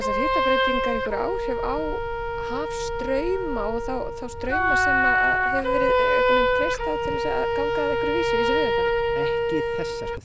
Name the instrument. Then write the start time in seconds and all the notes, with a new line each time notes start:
oboe
0.00 C5
1.09 A#4
4.48 F#4
5.63 B4
6.78 A#4